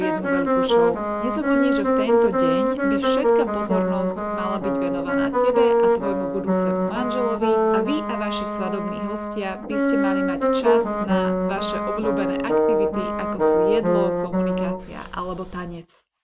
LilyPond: \new Staff \with { instrumentName = "bassoon" } { \time 4/4 \tempo 4 = 130 dis'8 cis'8 c'8 ais8 gis4 cis'4 | c'8 ais8 c'4 cis'8 c'8 ais8 gis8 | fis4 gis4 cis4 cis'8 b8 | ais4 cis4 fis4 gis4 |
a4 gis2.~ | gis4 cis'4. c'8 ais8 gis8 | fis4 gis4 cis4 dis4 | gis4 dis4 f4 fis4 | }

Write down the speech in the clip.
jednu veľkú show. Nezabudni, že v tento deň by všetká pozornosť mala byť venovaná tebe a tvojmu budúcemu manželovi a vy a vaši svadobní hostia by ste mali mať čas na vaše obľúbené aktivity ako sú jedlo, komunikácia alebo tanec.